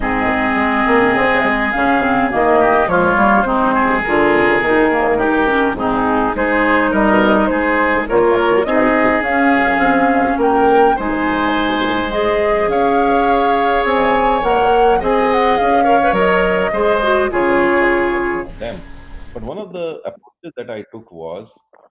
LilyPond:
<<
  \new Staff \with { instrumentName = "flute" } { \time 4/4 \tempo 4 = 104 dis''2. f''4 | dis''4 cis''4 c''4 ais'4~ | ais'2 gis'4 c''4 | dis''4 c''4 cis''4 dis''4 |
f''2 g''4 gis''4~ | gis''4 dis''4 f''2 | gis''4 fis''4 gis''8 fis''8 f''4 | dis''2 cis''2 | }
  \new Staff \with { instrumentName = "oboe" } { \time 4/4 gis'1~ | gis'8 g'8 f'4 dis'8 gis'4.~ | gis'4 g'4 dis'4 gis'4 | ais'4 gis'4 ais'4 gis'4~ |
gis'2 ais'4 c''4~ | c''2 cis''2~ | cis''2 dis''4. cis''8~ | cis''4 c''4 gis'2 | }
  \new Staff \with { instrumentName = "clarinet" } { \time 4/4 c'2. cis'8 c'8 | ais4 gis8 ais8 c'4 f'4 | dis'8 ais8 dis'8 cis'8 c'4 dis'4~ | dis'2 f'4 dis'4 |
cis'2. dis'4~ | dis'4 gis'2.~ | gis'4 ais'4 gis'4. ais'16 b'16 | ais'4 gis'8 fis'8 f'2 | }
  \new Staff \with { instrumentName = "bassoon" } { \time 4/4 gis,4 gis8 ais8 c'8 gis8 cis4 | dis4 f8 g8 gis4 d4 | dis2 gis,4 gis4 | g4 gis4 ais4 c'4 |
cis'4 c'4 ais4 gis4~ | gis2 cis'2 | c'4 ais4 c'4 cis'4 | fis4 gis4 cis2 | }
>>